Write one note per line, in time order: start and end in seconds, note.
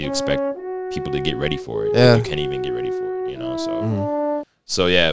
0.01 0.55 C#4
0.55 1.66 F#4
1.69 2.23 G#4
2.23 3.34 F#4
3.34 3.90 E4
3.90 4.43 D4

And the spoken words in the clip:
you expect people to get ready for it? Yeah. you can't even get ready for it. You know, so Mhm. so yeah.